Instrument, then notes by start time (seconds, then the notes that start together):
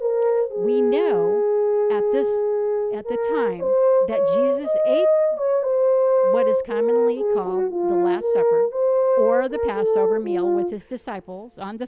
horn
0.00 A#4
0.50 G#4
3.04 A#4
3.58 C5
4.08 C#5
4.63 D#5
5.37 C#5
5.62 C5
6.68 A#4
7.16 G#4
7.45 F#4
7.70 F4
8.20 A#4
8.71 C5
9.50 A#4
9.73 A4
10.24 F4